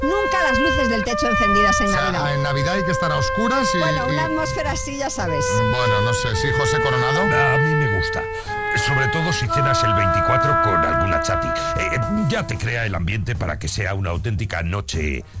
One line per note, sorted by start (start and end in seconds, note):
0.00 1.05 C5
1.09 2.13 D5
2.13 5.26 C5
5.26 6.31 B4
6.32 8.43 A4
8.46 9.47 G#4
9.47 12.63 E4